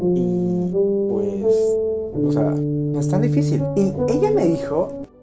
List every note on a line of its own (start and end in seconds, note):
0.00 0.72 F3
0.72 1.41 G3
1.41 2.13 A3
2.14 3.58 D3
3.58 3.94 C#4
3.97 4.33 B3
4.33 5.04 C#4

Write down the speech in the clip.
y pues, o sea, no es tan difícil. Y ella me dijo